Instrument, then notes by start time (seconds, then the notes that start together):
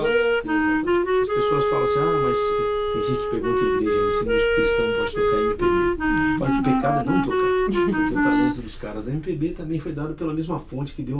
clarinet
0.00 A#4
0.44 D#4
0.84 F4
1.04 F#4
1.26 G#4
3.40 F#4
3.82 G#4
4.25 A#4
5.13 G#4
5.58 F4
5.96 D#4
6.40 C#4
6.61 C4
6.81 A#3
7.04 C#4
7.27 F#4
7.71 F4
7.90 D#4
8.11 D4